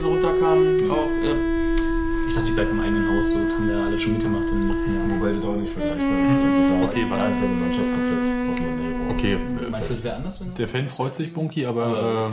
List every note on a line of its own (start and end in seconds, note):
0.00 0.91 F#4
0.91 5.76 E4
5.78 5.96 D4
5.96 6.89 C#4
6.92 9.69 B3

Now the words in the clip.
dann runterkamen. Auch, äh, Ich dachte, ich bleibe im eigenen Haus, so das haben wir alles schon mitgemacht in den letzten Jahren. wobei das auch nicht vergleichbar ist. Also da, Okay, da ist ja eine Mannschaft komplett auseinandergebrochen. Okay, Meinst du, das wäre anders, wenn der Fan freut sich, Bunky, Aber aber ist